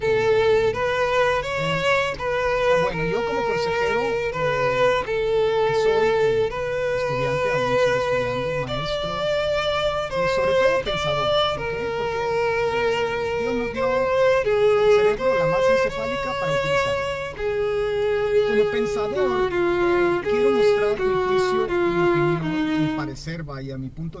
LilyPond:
\new Staff \with { instrumentName = "violin" } { \time 4/4 \tempo 4 = 83 a'4 b'4 cis''4 b'4 | ais'2 b'4 a'4~ | a'4 b'2. | d''2 c''4 d''4 |
ais'2. c''4 | gis'4 c''4 cis''2 | gis'2~ gis'8 fis'8 f'4 | gis'4 fis'4 f'4 dis'4 | }